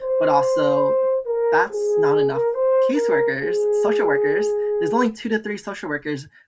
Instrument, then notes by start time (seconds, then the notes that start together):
horn
0.00 C5
1.25 A#4
1.70 G#4
2.34 A#4
2.54 C5
2.93 A#4
3.39 G#4